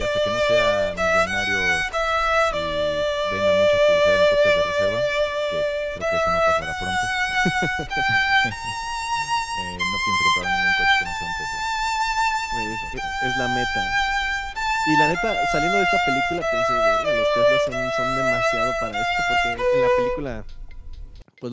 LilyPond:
\new Staff \with { instrumentName = "violin" } { \time 4/4 \tempo 4 = 95 d''4. e''8 fis''4 e''4 | d''1~ | d''4. e''4 fis''4.~ | fis''8 g''4 ais''2 c'''8~ |
c'''8 g''4 a''2~ a''8~ | a''8 g''2~ g''8 a''4 | f''2 e''4 d''4 | e''2 f''4 b'4 | }